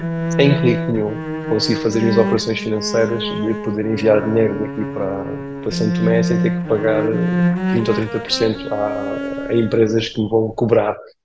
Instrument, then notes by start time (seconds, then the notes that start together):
cello
0.00 E3
0.96 D#3
1.89 G3
2.39 G#3
3.80 C#3
5.70 F3
6.64 D#3
7.11 F3
7.56 F#3
7.79 G#3
8.03 A#3
8.29 C4
8.53 C#4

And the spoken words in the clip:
sem clique nenhum, consigo fazer as minhas operações financeiras de poder enviar dinheiro daqui para, para Santo Tomé sem ter que pagar 20 ou 30% a, a empresas que me vão cobrar